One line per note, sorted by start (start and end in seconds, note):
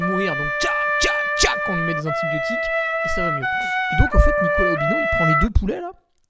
0.00 2.05 D5
2.05 3.41 E5
3.41 4.09 F#5
4.11 4.77 D5
4.77 5.45 E5